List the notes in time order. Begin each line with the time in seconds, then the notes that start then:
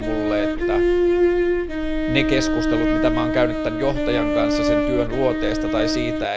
0.00 D#4
0.59 F4
1.68 D#4
3.95 D4
5.10 D#4